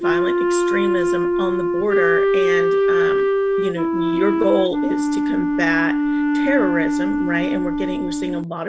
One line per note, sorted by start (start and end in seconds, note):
0.00 1.87 F4
1.87 3.74 G4
3.74 4.67 E4
4.69 8.44 D4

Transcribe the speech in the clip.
violent extremism on the border and um, you know your goal is to combat terrorism right? And we're getting we're seeing a lot